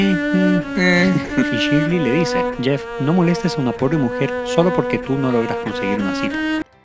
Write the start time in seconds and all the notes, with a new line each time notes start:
0.00 D4
0.62 C#4
1.29 D4
1.90 B3
2.53 A#3
3.80 B3
5.03 A#3
5.69 B3
5.99 C#4
6.30 D#4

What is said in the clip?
Eh. y Shirley le dice, Jeff, no molestes a una pobre mujer solo porque tú no logras conseguir una cita.